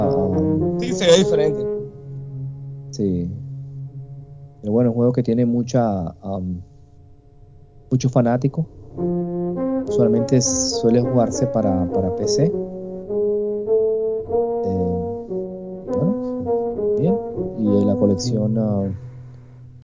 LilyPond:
\new Staff \with { instrumentName = "tuba" } { \time 4/4 \tempo 4 = 102 cis8 dis8 f8 fis8 gis4 cis4~ | cis1~ | cis1~ | cis2.~ cis16 f8.~ |
f16 c'8 gis8 cis'8 c'8 ais8 c'8 cis'8 c'16~ | c'16 ais8 gis8 fis4 gis4 a8.~ | a16 ais4.~ ais16 fis4 b4 | ais8 gis8 ais8 fis8 b4 b,4 | }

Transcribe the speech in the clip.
am, Sí, se ve diferente. sí. Pero bueno, un juego que tiene mucha, am, mucho fanático. Usualmente suele jugarse para, para PC. Eh, bueno, bien. Y la colección, ah,